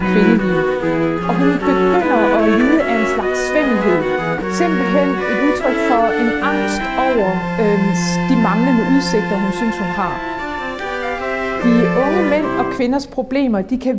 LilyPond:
<<
  \new Staff \with { instrumentName = "trumpet" } { \time 4/4 \tempo 4 = 150 b'4 fis'4 gis'2 | a'4 b'4 cis''8 d''8 e''4 | dis''4. e''8 fis''4 cis''4~ | cis''4 d''4 e''4 fis''4 |
g''2 a''2~ | a''1~ | a''2. g''8 f''8 | e''4 d''2 c''4 | }
  \new Staff \with { instrumentName = "viola" } { \time 4/4 dis'8 e'8 fis'4 e'4 gis'4 | fis'4 e'2 fis'4~ | fis'4 gis'4 fis'8 gis'8 ais'4~ | ais'4 b'4 a'2 |
ais'4 c''2.~ | c''1~ | c''2 d''2 | c''2 b'4 g'4 | }
  \new Staff \with { instrumentName = "cello" } { \time 4/4 fis4 b2 cis'8 d'8 | cis'4 b4 a8 b8 cis'4 | b2. fis'4~ | fis'2 e'4 d'4~ |
d'4 e'4 f'2~ | f'1~ | f'2. g'4~ | g'4 a'4 g'8 f'8 e'4 | }
  \new Staff \with { instrumentName = "cello" } { \time 4/4 b,8 cis8 dis4 e4 f4 | fis4 gis4 a4 ais4 | b4 gis4 dis8 e8 fis4~ | fis4 b4 cis'4 d'4 |
g4 c'4 f2~ | f1 | f'4~ f'16 e'8. d'8 c'8 b4 | c'4 f4 g4 c4 | }
>>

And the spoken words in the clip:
kvindeliv. Og hun begynder at lide af en slags svimmelhed. Simpelthen et udtryk for en angst over øh, de manglende udsigter, hun synes, hun har. De unge mænd og kvinders problemer, de kan